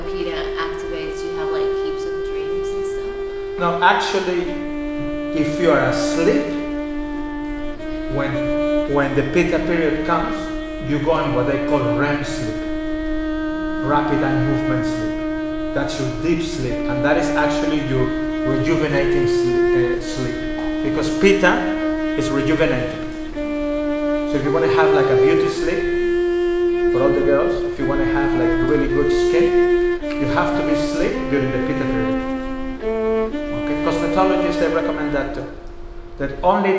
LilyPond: \new Staff \with { instrumentName = "viola" } { \time 4/4 \tempo 4 = 54 g'1 | d'2. dis'8 d'8 | dis'2 d'4 dis'4~ | dis'2. d'4 |
dis'4 f'4 dis'2~ | dis'4 d'4 g'4 f'4~ | f'4 e'4 f'4 d'4 | c'4. a8 d'2 | }